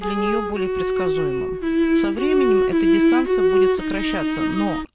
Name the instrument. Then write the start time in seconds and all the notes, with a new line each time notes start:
viola
0.01 G#4
0.54 F#4
1.61 E4
2.17 F#4
2.71 E4
3.25 F#4
3.77 D#4